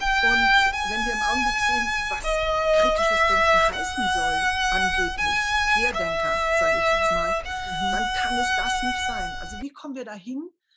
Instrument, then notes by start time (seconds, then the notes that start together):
violin
0.00 G5
0.72 G#5
2.23 D#5
2.97 E5
3.72 F#5
5.17 G#5
5.94 E5
7.45 F#5